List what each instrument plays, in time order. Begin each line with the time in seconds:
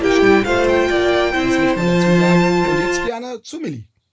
0.00 cello A#3, viola E4, violin G4 G5
0.21 cello G3
0.44 cello A3, viola F4, violin C5 F5
0.68 violin G5
0.89 cello A#3, violin D5
1.32 cello C4, viola E4, violin C5
1.76 cello F3, viola F4, violin A5
2.67 cello F4